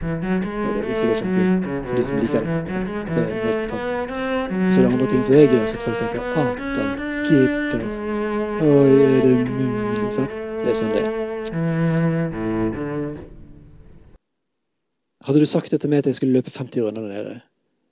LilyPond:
\new Staff \with { instrumentName = "cello" } { \time 4/4 \tempo 4 = 146 e8 fis8 gis4 a4 fis4 | cis8 b,8 cis8 d8 e8 fis8 gis8 e8 | a4 b4 c'4 fis4 | gis4 a4 ais4 b4 |
cis'4 d'2 gis4~ | gis4 a2 gis4~ | gis4 a2. | e2 a,4 d4 | }